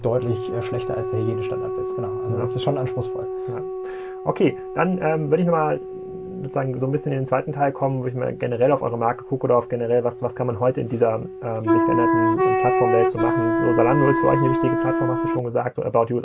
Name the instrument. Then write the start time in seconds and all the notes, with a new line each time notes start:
saxophone
0.00 F#4
11.63 E4
12.35 F#4
13.14 E4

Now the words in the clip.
deutlich äh, schlechter als der Hygienestandard bist. Genau. Also das ist schon anspruchsvoll. Okay, dann ähm, würde ich nochmal sozusagen so ein bisschen in den zweiten Teil kommen, wo ich mal generell auf eure Marke gucke oder auf generell, was, was kann man heute in dieser ähm, sich veränderten ähm, Plattformwelt so machen. So Salando ist für euch eine wichtige Plattform, hast du schon gesagt, About You ist